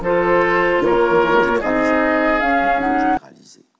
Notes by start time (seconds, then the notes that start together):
0.00 F3 F4 A4 C5
0.83 A#3 A#4 C#5
1.59 C4 D#4 G#4 D#5
2.40 C#4 F5
2.80 D#4 F#5